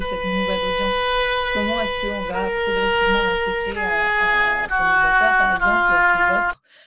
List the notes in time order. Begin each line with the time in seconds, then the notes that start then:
0.00 B4
2.33 A#4
3.74 G#4
4.69 F#4
5.59 F4